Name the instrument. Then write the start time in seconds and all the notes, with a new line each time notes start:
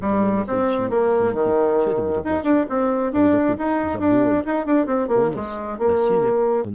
bassoon
0.01 G3
0.47 C4
0.90 A#3
1.33 D#3
2.24 D#4
2.43 D4
2.69 C4
3.12 D4
3.57 D#4
3.99 D4
4.45 D#4
4.66 D4
4.86 C4
5.08 A#3
5.35 G#3
5.78 A#3